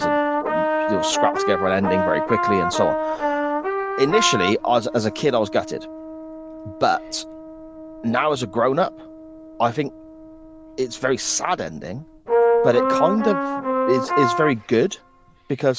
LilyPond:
\new Staff \with { instrumentName = "trombone" } { \time 4/4 \tempo 4 = 132 d'4 dis'4. d'8 g'4 | dis'4 f'4 dis'4 d'4 | g'4 f'4 dis'2~ | dis'1~ |
dis'1~ | dis'1~ | dis'2. ais4 | c'4 cis'4 c'4 f'4 | }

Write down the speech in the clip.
to know, scrap together an ending very quickly and so on. Initially, as, as a kid, I was gutted. But now, as a grown up, I think it's very sad ending, but it kind of is, is very good because